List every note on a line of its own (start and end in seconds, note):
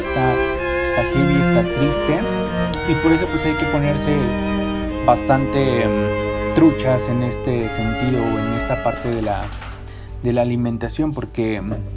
0.00 0.56 E4
0.00 0.58 G4
0.00 1.62 C5
0.00 0.57 G5
0.58 2.20 F4
0.58 1.12 F4
0.58 1.11 G#5
1.11 1.67 F3
1.11 1.63 F5
1.63 1.94 A#3
1.63 4.88 A#4
1.63 2.17 D5
1.94 2.18 G#3
2.18 2.45 F#3
2.18 2.74 A#3
2.18 2.73 D#5
2.48 2.71 F3
2.71 3.25 D#3
2.71 3.55 D#4
2.71 3.27 F#5
3.27 3.82 A#3
3.27 3.81 F5
3.56 3.82 D4
3.81 4.88 G3
3.81 7.59 D#4
3.81 4.90 D#5
4.88 7.58 G#3
4.88 9.21 G#4
4.88 7.60 C5
7.59 9.21 C#4
7.59 9.23 C#4
7.59 8.13 F5
8.13 9.21 E5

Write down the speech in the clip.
Está está heavy, está triste y por eso pues hay que ponerse bastante mm, truchas en este sentido, en esta parte de la, de la alimentación, porque mm,